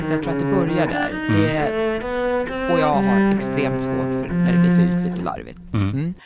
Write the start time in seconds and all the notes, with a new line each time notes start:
0.00 D#3
0.22 C#3
0.67 D#3
0.91 D4
1.11 D#4
1.60 A3
2.01 B3
2.48 C4
2.92 G3
3.38 C3
4.29 F3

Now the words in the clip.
Så jag tror att det börjar där. Mm. Det, och jag har extremt svårt för när det blir för ytligt och larvigt. Mm. mm.